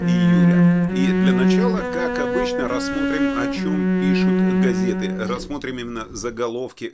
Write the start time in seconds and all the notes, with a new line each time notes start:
0.00 F3
0.88 F#3
1.79 B3
2.68 C#4
3.56 F#3